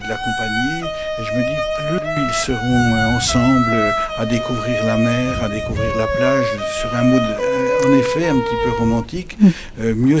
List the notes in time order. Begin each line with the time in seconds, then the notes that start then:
0.00 F#5
0.81 D#5
2.04 E5
2.48 F#5
3.27 E5
4.08 D#5
5.76 C#5
6.58 D#5
7.37 B4
8.22 A#4